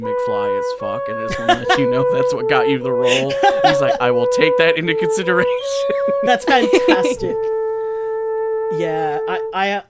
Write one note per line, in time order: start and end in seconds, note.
0.01 0.79 B4
0.79 1.59 C#5
1.61 2.38 B4
2.38 2.78 A4
2.80 3.20 B4
3.24 3.98 C#5
3.98 4.78 B4
4.83 5.21 A4
5.21 5.60 B4
5.60 6.40 C#5
6.40 7.16 B4
7.16 9.56 A4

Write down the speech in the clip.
McFly as fuck, and I just want to let you know that's what got you the role. He's like, I will take that into consideration. That's fantastic. yeah, I, I